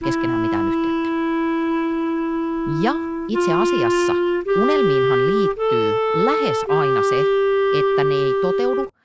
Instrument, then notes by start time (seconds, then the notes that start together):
clarinet
0.01 E4
3.32 F4
4.44 G4
5.56 A4
6.67 G4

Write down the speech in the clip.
keskenään mitään yhteyttä. Ja itse asiassa unelmiinhan liittyy lähes aina se, että ne ei toteudu